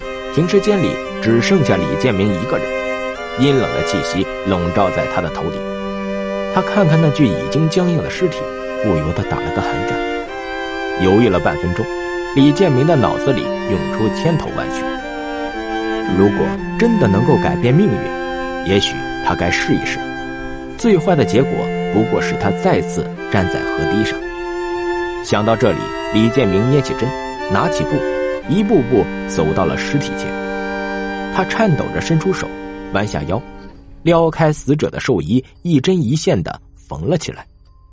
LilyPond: <<
  \new Staff \with { instrumentName = "violin" } { \time 4/4 \tempo 4 = 57 dis''4 d''4 dis''4 f''4 | dis''4 d''2~ d''8. dis''16~ | dis''8. f''4 g''4 a''4~ a''16~ | a''8. ais''4 g''2 a''16~ |
a''8. g''2. f''16~ | f''2 g''4 a''4 | ais''4 a''2 g''4~ | g''1 | }
  \new Staff \with { instrumentName = "violin" } { \time 4/4 c''4. b'8 c''4 d''4 | c''4 b'2~ b'8. c''16~ | c''8. ais'4 c''2 d''16~ | d''4.~ d''16 c''2~ c''16~ |
c''1~ | c''1 | e''2 d''8 c''8 ais'4~ | ais'1 | }
  \new Staff \with { instrumentName = "viola" } { \time 4/4 g'2. gis'4 | g'1~ | g'8. f'4 g'4 f'4~ f'16~ | f'4.~ f'16 e'8 d'8 e'4 f'16~ |
f'4.~ f'16 e'2 a'16~ | a'2 g'4 f'4 | g'2 fis'4 d'4~ | d'1 | }
  \new Staff \with { instrumentName = "cello" } { \time 4/4 c'4 g4 c'4 b4 | c'4 g2~ g8. c'16~ | c'8. d'4 e'4 f'4 d'16~ | d'8. g4 c'8 ais8 a8 g8 f16~ |
f8. c'4 c2 f16~ | f2 e'4 f'4 | e'4 c'4 d'4 g4~ | g1 | }
>>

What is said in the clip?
停尸间里只剩下李建明一个人，阴冷的气息笼罩在他的头顶。他看看那具已经僵硬的尸体，不由得打了个寒战。犹豫了半分钟，李建明的脑子里涌出千头万绪。如果真的能够改变命运，也许他该试一试。最坏的结果不过是他再次站在河堤上。想到这里，李建明捏起针，拿起布，一步步走到了尸体前。他颤抖着伸出手，弯下腰，撩开死者的寿衣，一针一线的缝了起来。